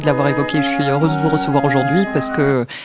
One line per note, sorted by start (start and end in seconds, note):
0.00 0.50 B3
0.00 0.50 D#4
0.00 0.99 G#4
0.00 0.50 D#5
0.50 1.00 C#4
0.50 2.00 C#4
0.50 1.02 F5
0.99 1.51 F#3
0.99 1.49 A#4
1.05 1.52 F#5
1.50 2.03 C#3
1.50 2.26 G#4
1.50 2.01 F5
2.00 2.53 G#3
2.00 2.51 C4
2.00 2.52 D#5
2.28 2.53 F#4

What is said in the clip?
de l'avoir évoqué. Je suis heureuse de vous recevoir aujourd'hui parce que